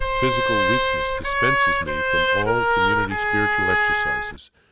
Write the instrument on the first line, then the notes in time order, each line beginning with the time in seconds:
oboe
0.00 C5
1.23 C#5
1.86 C5
2.45 A#4
3.09 G#4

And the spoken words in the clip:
Physical weakness dispenses me from all community spiritual exercises.